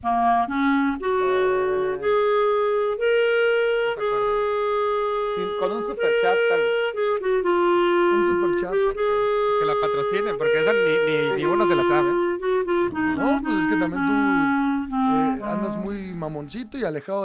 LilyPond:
\new Staff \with { instrumentName = "clarinet" } { \time 4/4 \tempo 4 = 121 ais4 cis'4 fis'2 | gis'2 ais'2 | gis'1 | ais'2 gis'8 fis'8 f'4~ |
f'4. g'8 gis'2~ | gis'4 ais'2 f'4~ | f'4 fis'8 f'8 dis'8 cis'8 dis'4 | cis'2 c'4 gis4 | }